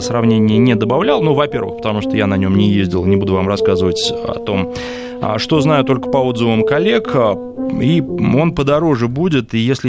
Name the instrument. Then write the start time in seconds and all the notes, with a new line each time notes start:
tuba
0.00 B3
0.23 A3
0.52 G3
1.01 A3
1.51 A#3
2.00 C4
2.53 F3
3.04 G3
3.56 A3
4.02 A#3
4.50 B3
5.55 C4
6.01 B3
6.55 A3
7.04 B3
7.57 C4
8.08 F3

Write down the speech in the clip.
сравнение не добавлял. Ну, во-первых, потому что я на нем не ездил, не буду вам рассказывать о том, а, что знаю только по отзывам коллег и он подороже будет, и если